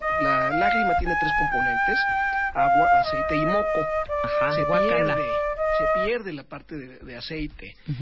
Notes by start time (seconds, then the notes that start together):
0.00 D#5
0.50 F5
1.05 G#5
1.50 G5
2.55 F5
3.03 D#5
4.07 D5
5.56 D#5